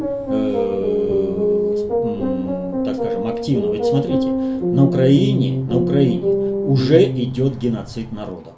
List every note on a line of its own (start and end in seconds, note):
0.00 0.27 C#4
0.27 0.53 C4
0.53 0.80 A#3
0.81 1.08 G#3
1.08 1.35 G3
1.35 1.89 G#3
1.89 2.16 A#3
2.20 2.46 C4
2.46 2.72 C#4
2.72 2.98 C4
2.98 3.52 A#3
3.54 3.79 G#3
3.79 4.06 A#3
4.08 4.60 C4
4.60 5.14 F3
5.14 5.68 C3
5.69 6.21 F3
6.21 6.75 G3
6.76 7.30 C3